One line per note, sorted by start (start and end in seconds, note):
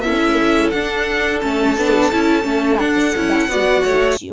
0.00 0.72 C#4
0.00 0.72 E4
0.00 3.50 A4
0.00 0.69 E5
0.70 1.42 D4
0.70 1.41 D4
0.70 1.39 F#5
1.41 1.77 A3
1.41 1.76 C#4
1.41 2.78 A5
1.77 2.11 B3
1.77 2.12 D4
2.12 2.44 C#4
2.12 2.42 E4
2.42 2.78 A3
2.42 2.77 C#4
2.78 3.13 D4
2.78 3.14 D4
2.78 4.16 F#5
3.15 3.48 C#4
3.15 3.49 E4
3.48 3.82 B3
3.48 4.17 F#4
3.48 3.84 D5
3.84 4.17 A3
3.84 4.17 C#5